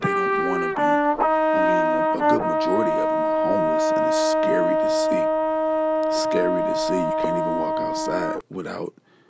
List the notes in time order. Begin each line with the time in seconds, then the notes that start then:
0.01 G4
0.76 D4
1.21 D#4
2.19 D4
2.40 D#4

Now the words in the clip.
They don't want to be I mean, a, a good majority of them are homeless, and it's scary to see. Scary to see. You can't even walk outside without